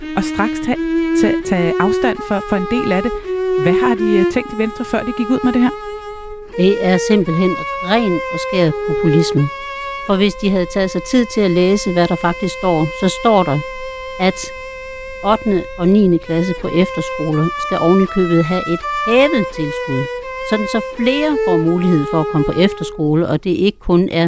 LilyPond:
\new Staff \with { instrumentName = "viola" } { \time 4/4 \tempo 4 = 83 dis'4 e'4 fis'4 gis'4~ | gis'8 fis'4 f'8 gis'2~ | gis'4 ais'4 cis''4 c''4 | gis'4 cis''4 c''2~ |
c''1~ | c''2~ c''8 b'8 c''4 | d''4 e''4 d''8 c''8 b'4 | c''4 b'8 a'8 gis'2 | }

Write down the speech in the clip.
og straks tage, tage, tage afstand for, for en del af det. Hvad har de øh, tænkt i Venstre, før de gik ud med det her? Det er simpelthen rent og skært populisme. For hvis de havde taget sig tid til at læse, hvad der faktisk står, så står der, at 8. og 9. klasse på efterskoler skal ovenikøbet have et hævet tilskud, sådan så flere får mulighed for at komme på efterskole, og det ikke kun er